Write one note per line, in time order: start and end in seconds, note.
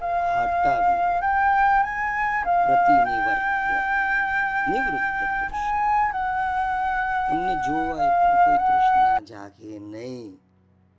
0.00 1.21 F5
1.21 1.82 G5
1.82 2.44 G#5
2.44 3.04 F5
3.04 5.49 G5
5.51 6.11 G#5
6.11 7.95 F#5
7.96 8.57 F5
8.57 9.18 F#5